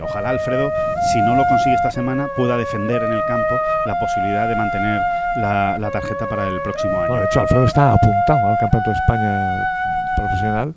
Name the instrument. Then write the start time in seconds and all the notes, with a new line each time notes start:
flute
0.00 D#5
0.95 F5
1.94 C#5
2.90 D#5
3.86 F5
5.81 C#5
6.75 D#5
7.72 F5
8.69 F#5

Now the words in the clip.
Ojalá Alfredo, si no lo consigue esta semana, pueda defender en el campo la posibilidad de mantener la, la tarjeta para el próximo año. Bueno, de hecho, Alfredo está apuntado al Campeonato de España profesional.